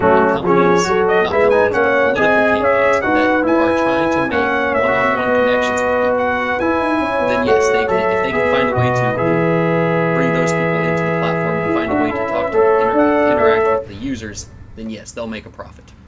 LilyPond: <<
  \new Staff \with { instrumentName = "trumpet" } { \time 4/4 \tempo 4 = 139 fis'4 cis''4. dis''8 e''8 gis''8 | fis''4 gis''4 e''4 fis''4 | gis''2 fis''4 e''4 | dis''2~ dis''16 fis''4 gis''8.~ |
gis''4~ gis''16 fis''4 e''4.~ e''16~ | e''16 dis''4 e''2~ e''8.~ | e''1~ | e''2 fis''4 e''4 | }
  \new Staff \with { instrumentName = "horn" } { \time 4/4 cis'4 gis'4 a'4 b'4 | cis''4 dis''4 cis''4 b'4~ | b'2 cis''2 | b'1~ |
b'16 cis''2. b'8.~ | b'1~ | b'1 | a'8 b'8 cis''4 d''4. cis''8 | }
  \new Staff \with { instrumentName = "trombone" } { \time 4/4 a4 cis'4 fis'4 e'8 dis'8 | cis'4 gis'2 fis'4 | e'2 cis'4~ cis'16 fis'8.~ | fis'2.~ fis'16 e'8.~ |
e'4~ e'16 fis'4 a'4 gis'8.~ | gis'16 fis'4 gis'2~ gis'8.~ | gis'2.~ gis'8 fis'8 | e'4 a'2. | }
  \new Staff \with { instrumentName = "tuba" } { \time 4/4 fis4 f4 fis4 gis4 | ais4 c'4 cis'4 dis'4 | e'2 ais2 | b2.~ b16 e'8 dis'16~ |
dis'16 cis'8 b8 a4 fis4 b8.~ | b16 b,4 e2~ e8.~ | e2. e'8 d'8 | cis'4 a4 d'4 a4 | }
>>